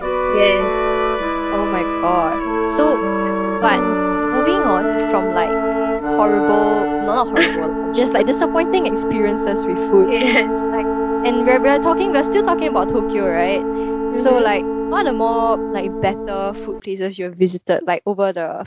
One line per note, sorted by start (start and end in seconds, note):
0.00 0.58 B3
0.00 1.19 F#4
0.00 2.43 B4
0.00 2.40 D5
0.58 1.18 A3
1.19 2.39 G#3
1.19 3.58 E4
2.40 3.00 A3
2.40 16.80 A4
2.40 3.60 C#5
3.00 3.60 G3
3.60 4.20 F#3
3.60 5.40 D4
3.60 4.80 D5
4.21 4.79 D3
4.79 5.99 A3
4.79 6.01 E5
5.42 5.98 C#4
5.98 7.21 D3
5.98 7.18 D4
5.98 7.21 F#5
7.21 16.80 A3
7.21 16.80 C#4
7.21 16.80 E5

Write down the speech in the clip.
Yes. Oh my god. So But- moving on from like horrible, not horrible, just like disappointing experiences with food. yes. Like, And we're we're talking, we're still talking about Tokyo, right? So Mhm. like, what are the more like better food places you have visited like over the